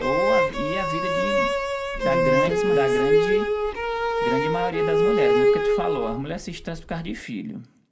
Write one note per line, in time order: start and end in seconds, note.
0.00 0.50 C5
0.53 1.99 C#5
1.99 2.49 C5
2.49 3.73 G#4
3.74 4.72 A#4
4.72 6.21 G#4